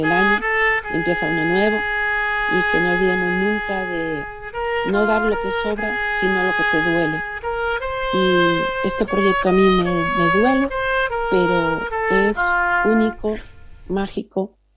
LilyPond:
\new Staff \with { instrumentName = "oboe" } { \time 4/4 \tempo 4 = 146 gis'4 a'4 gis'2~ | gis'1~ | gis'2. ais'4 | f'4 ais'4 gis'2~ |
gis'2 ais'4 c''4~ | c''2 cis''4 dis''4 | cis''2 c''4 ais'4~ | ais'4 a'4 f'2 | }